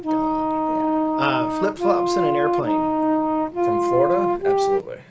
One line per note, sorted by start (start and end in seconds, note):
0.00 1.74 D#4
1.75 2.62 F4
2.62 3.49 D#4
3.51 4.38 F4
4.38 4.80 G4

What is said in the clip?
Duh. Yeah. Uh, Flip flops in an airplane? From Florida? Absolutely.